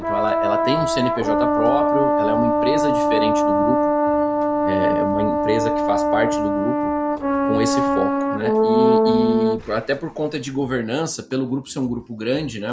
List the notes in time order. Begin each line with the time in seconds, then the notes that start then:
0.00 E4
1.23 D4
7.19 C#4
8.39 A3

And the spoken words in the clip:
Então ela, ela tem um CNPJ próprio, ela é uma empresa diferente do grupo, é uma empresa que faz parte do grupo com esse foco, né? E, e, até por conta de governança, pelo grupo ser um grupo grande, né?